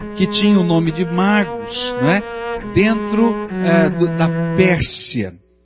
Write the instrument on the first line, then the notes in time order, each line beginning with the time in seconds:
cello
0.00 G#3
0.88 A#3
1.74 B3
2.17 A#3
2.62 G#3
3.49 F#3
3.91 E3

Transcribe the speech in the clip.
que tinha o nome de magos, não é? Dentro é, do, da Pérsia.